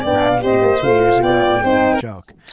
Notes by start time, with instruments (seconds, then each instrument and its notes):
0.00 tuba B3, horn D4, violin D5, flute G5
0.23 flute F5
0.40 tuba C4, horn G4, violin C5, flute D#5
0.61 tuba A#3
0.81 tuba A3, horn F4, flute F5
1.21 tuba B3, violin D5, flute G5
1.63 tuba C4, horn D#4, violin C5
1.93 violin A#4